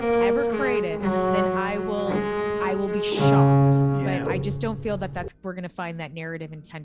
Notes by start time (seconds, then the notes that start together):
0.00 A#3
0.53 G#3
1.03 F#3
2.13 G#3
3.19 C#3